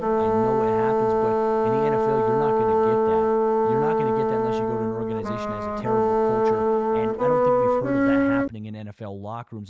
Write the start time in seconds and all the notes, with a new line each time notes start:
0.00 A3
5.23 G#3
5.83 A3
7.17 B3
7.82 C#4